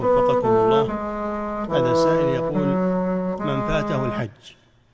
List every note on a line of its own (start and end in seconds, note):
0.00 0.41 B3
0.41 0.83 A3
0.87 1.67 G#3
1.67 2.52 E3
2.53 3.37 F#3
3.38 4.22 G#3